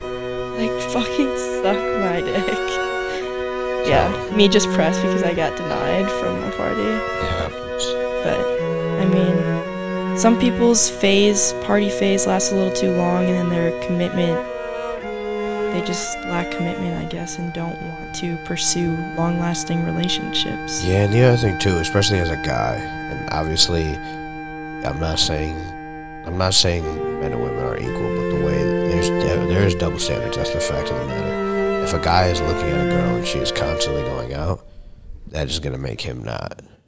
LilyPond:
<<
  \new Staff \with { instrumentName = "violin" } { \time 4/4 \tempo 4 = 56 dis''4. e''8 fis''4 dis''4 | cis''4 dis''4 e''4 dis''4 | cis''2 dis''2~ | dis''2 f''2 |
g''1~ | g''1~ | g''2 c''2 | d''4 e''4 f''4 d''4 | }
  \new Staff \with { instrumentName = "violin" } { \time 4/4 b'2 cis''4 b'4 | ais'4 b'4 cis''4 b'4~ | b'4 ais'4 b'2~ | b'2. ais'4~ |
ais'1~ | ais'1~ | ais'4 g'4 a'2 | ais'2 c''4. ais'8 | }
  \new Staff \with { instrumentName = "viola" } { \time 4/4 fis'1~ | fis'1 | gis'4 fis'2.~ | fis'2 gis'4 d'4 |
dis'1~ | dis'1~ | dis'4 ais4 f'2~ | f'4 g'4 f'2 | }
  \new Staff \with { instrumentName = "cello" } { \time 4/4 b,4 b4 ais4 b4 | fis4 b4 ais4 b4 | e4 fis4 b,2~ | b,4 b8 ais8 gis4 ais4 |
dis1~ | dis1~ | dis2 f2 | ais8 a8 g4 a8 f8 ais4 | }
>>